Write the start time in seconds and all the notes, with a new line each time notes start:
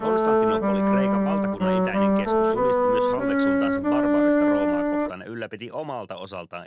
0.00 A3
0.60 G3
1.59 F#3
1.92 G3
2.24 A3
2.54 B3
3.17 C#4
3.82 D4